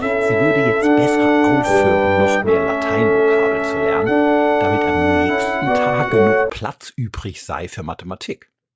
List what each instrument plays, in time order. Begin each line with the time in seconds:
0.00 tuba C#4, trombone E4, horn A4, trumpet E5
0.81 tuba D4, trombone D4, trumpet F#5
1.63 tuba G3, horn B4, trumpet G5
2.43 tuba A3, trombone C#4, horn A4, trumpet E5
4.05 tuba D4, trombone D4, trumpet F#5
5.27 tuba C#4, trombone E4
5.66 tuba B3, trombone F#4, horn D5
6.10 tuba A3, horn C#5